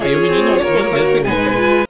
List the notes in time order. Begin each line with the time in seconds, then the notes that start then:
0.00 C#4 F4 G#4 C#5
0.28 C4
0.61 A#3 A#4
0.92 F#4
1.23 G#3 D#4 B4 G#5
1.56 F4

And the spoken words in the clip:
Não, e o menino, só se o menino esforçar que você mesmo, consegue.